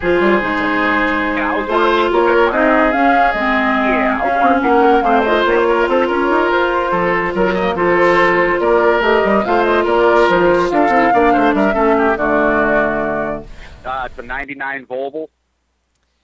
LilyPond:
<<
  \new Staff \with { instrumentName = "flute" } { \time 4/4 \tempo 4 = 143 c''1~ | c''4 cis''4 dis''4 f''4 | dis''2 f''4 fis''4 | f''8 dis''8 cis''4 c''8 cis''4 c''8~ |
c''4. ais'4 c''4.~ | c''8 d''4 dis''4 f''8 dis''8 d''8~ | d''8 c''4 f''2 e''8~ | e''4 d''2. | }
  \new Staff \with { instrumentName = "oboe" } { \time 4/4 gis'1 | c''4 ais'4 gis'2~ | gis'2. ais'4 | c''4. ais'8 a'8 ais'4.~ |
ais'8 a'4 ais'8 dis''8 a'4.~ | a'8 ais'2 c''4 ais'8~ | ais'4. a'4 d''8 c''8 ais'8 | a'8 g'8 fis'2. | }
  \new Staff \with { instrumentName = "clarinet" } { \time 4/4 f'4 dis'2. | f'2 dis'4 cis'4 | c'2 cis'2 | c'8 f'2.~ f'8~ |
f'2 ais8 f'4.~ | f'4. g'4 f'4.~ | f'2 e'8 d'4. | cis'4 a2. | }
  \new Staff \with { instrumentName = "bassoon" } { \time 4/4 f8 g8 gis2. | a4 ais4 c'4 cis'4 | gis2 cis'8 c'8 ais4 | a4 ais4 c'8 cis'8 dis'8 f'8~ |
f'8 f4 fis4 f4.~ | f8 ais4 a8 g8 a4 ais8~ | ais8 f4 d'8 c'8 ais8 a8 g8 | a4 d2. | }
>>